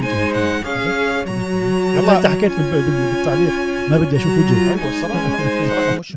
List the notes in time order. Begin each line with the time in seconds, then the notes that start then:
0.00 G#3 D#4 C5 G#5
0.34 F#5
0.63 C#4 G#4 C#5 F5
1.24 F#3 F#4 A#5
2.44 C#4 F4 G#5
4.13 F#3 F#4 A#5
4.47 F4
4.76 G#3 D#4 G#5
5.08 C#4
5.36 D#4 C5
5.67 F#5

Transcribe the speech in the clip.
وجهه للكاميرا لاحظت؟ انتبهت عليها؟ حتى أنت حكيت بال- بال- بالتعليق ما بدي أشوف وجهه. أيوه الصراحه لا صراحة مش